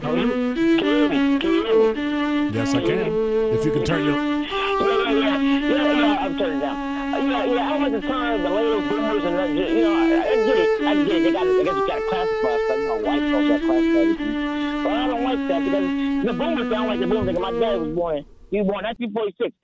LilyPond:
\new Staff \with { instrumentName = "viola" } { \time 4/4 \tempo 4 = 107 b4 e'8 d'8 cis'8 e'8 a8 d'8~ | d'8 cis'8 a2 d'4 | g'4 cis'4 d'4 cis'4~ | cis'2~ cis'16 d'4.~ d'16~ |
d'4~ d'16 e'4 a'4 d'8 e'16~ | e'16 fis'8 g'8 a'2 d'8.~ | d'16 e'4 d'4.~ d'16 cis'4~ | cis'4 b2 ais4 | }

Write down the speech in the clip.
How are you? Can you hear me? Can you hear me? Yes, I can. If you can turn your Yeah, yeah, yeah, yeah, yeah. I'm turning it down. Yeah, yeah. I don't like the term millennials, boomers, and you know, I, I get it. I get it. They got, I guess, you got to classify stuff. You know, white folks got to classify everything. But I don't like that because the boomers. I don't like the boomers. thing. My dad was born. He was born 1946.